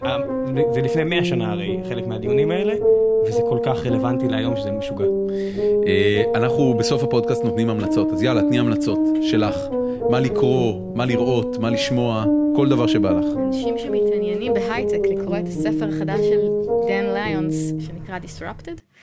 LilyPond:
\new Staff \with { instrumentName = "tuba" } { \time 4/4 \tempo 4 = 108 cis'8 c'8 ais4 f4 fis4 | gis4 a4 ais4 c'4 | cis'4 g4 gis4 ais4~ | ais2 dis'4 d'4 |
dis'4 cis'8 b8 ais8 gis8 fis4 | b4 cis'4 d'4 dis'8 d'8 | c'8 ais8 gis4 ais8 gis8 g8 f8 | dis4 gis4 ais4 dis4 | }